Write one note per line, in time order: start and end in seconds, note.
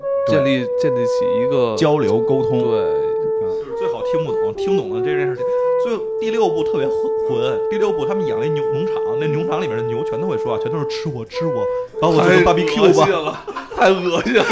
0.00 0.57 C#5
0.57 1.71 B4
1.72 3.68 A4
3.68 3.96 A#4
3.98 4.25 B4
4.25 4.53 A4
4.55 4.82 G4
4.82 5.36 F#4
5.36 5.93 B4
5.96 11.32 A4
11.32 11.88 B4
11.93 12.78 A4
12.78 13.07 G4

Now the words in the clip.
建立建立起一个交流沟通。对，就是最好听不懂，听懂了这件事情。最后第六部特别混，第六部他们养了一牛农场，那农场里面的牛全都会说话，全都是吃我吃我，把我做成 BBQ 吧，太恶心了！